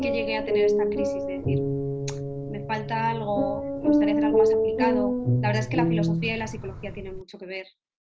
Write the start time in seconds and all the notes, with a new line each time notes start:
0.00 C#4
0.47 G#3
0.95 C#4
1.45 C#3
3.35 C#4
3.84 D4
4.31 A3
4.78 B3
5.25 B2
5.72 E3